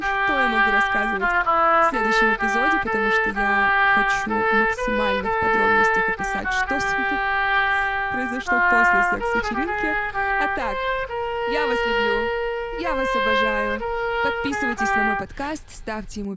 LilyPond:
\new Staff \with { instrumentName = "oboe" } { \time 4/4 \tempo 4 = 126 g'2~ g'8 f'8 e'4 | a'4 g'4 a'4 g'4~ | g'4 a'4 b'4 a'4~ | a'4 g'8 fis'8 g'2~ |
g'4.~ g'16 f'4. ais'8 gis'16 | g'16 gis'4 g'4 c''4 ais'8.~ | ais'2. c''4~ | c''4 ais'4. gis'8 g'4 | }